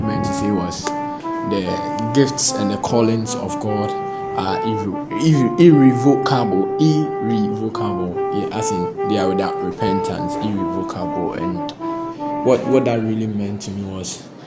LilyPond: \new Staff \with { instrumentName = "saxophone" } { \time 4/4 \tempo 4 = 148 cis'2 d'4 e'4 | d'2 c'4 a4 | b8 d'8 g'2 a'4 | d'8 e'8 f'4 g'2~ |
g'2. f'4 | g'4 a'4 g'2 | a'4 d'4 e'4 d'4 | e'8 d'8 e'4 d'4 cis'4 | }